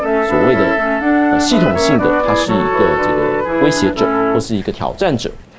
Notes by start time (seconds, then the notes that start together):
0.00 A3 C#4 A4 E5
0.28 B3 D4
0.52 C#4 E4
0.77 A3 C#4
1.00 D4 F#5
1.49 G#3 B4 E5
1.73 A#3 C#4 C#5
1.96 B3 D4 F#4 D5
2.23 E4 G#4
2.45 F#3 F#4 A4 C#5
2.71 E3
2.96 D3 B4
3.43 E3 E4 G#4
3.71 D4
3.94 A2 C#4 E4 A4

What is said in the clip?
所谓的呃系统性的，他是一个这个威胁者或是一个挑战者。